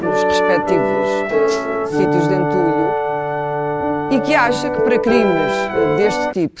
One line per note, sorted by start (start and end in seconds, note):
0.00 0.63 F#3
0.00 1.29 D4
0.00 0.63 A4
0.00 0.65 D5
0.63 1.28 G3
0.63 1.26 B4
0.63 1.90 E5
1.28 1.89 A3
1.28 1.92 C#4
1.28 4.44 A4
1.89 3.79 D3
1.89 5.06 D4
1.89 5.06 F#5
3.80 4.11 D4
4.11 4.42 C#4
4.44 4.74 B3
4.44 5.70 B4
4.74 5.06 A3
5.06 5.71 G3
5.06 6.00 E4
5.06 5.69 G5
5.69 6.01 A3
5.69 6.01 C5
5.69 6.32 F#5
6.01 6.32 B3
6.01 6.33 D4
6.01 6.33 D5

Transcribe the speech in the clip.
nos respectivos uh, sítios de entulho e que acha que para crimes deste tipo,